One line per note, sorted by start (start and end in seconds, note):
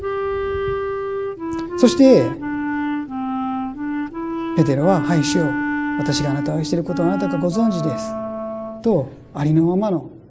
0.00 1.36 G4
1.36 1.68 E4
1.68 2.01 F4
2.01 2.35 E4
2.38 3.06 D4
3.06 3.74 C4
3.74 4.08 D4
4.11 4.76 E4
4.76 6.81 D4
6.83 7.49 C#4
7.49 8.85 A3